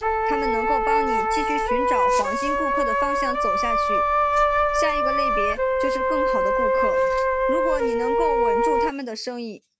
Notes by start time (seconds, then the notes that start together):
0.01 A4
1.67 B4
2.23 C#5
3.33 D5
5.57 C5
7.78 A#4